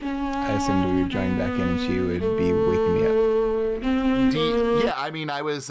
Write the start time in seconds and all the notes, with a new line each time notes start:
0.01 C#4
1.10 B3
2.20 A3
3.82 C4
4.35 A#3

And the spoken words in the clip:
I assumed we would join back in and she would be waking me up. Do you- yeah, I mean, I was.